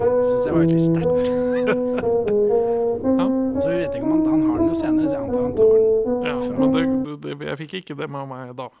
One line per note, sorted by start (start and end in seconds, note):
0.00 0.50 B3
0.50 1.00 E3
1.00 2.01 B3
2.02 2.24 A#3
2.24 2.49 G#3
2.49 2.99 A#3
3.03 3.53 C4
3.54 4.02 C#4
4.02 4.52 D#4
4.57 4.79 E4
4.79 5.03 D#4
5.03 5.28 C#4
5.28 5.53 B3
5.56 6.05 A3
6.05 6.55 B3
6.56 7.05 C4